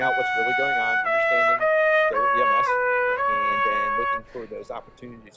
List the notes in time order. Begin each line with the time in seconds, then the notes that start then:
0.00 F#5
1.05 E5
1.59 D#5
2.13 C#5
2.66 B4
3.17 C#5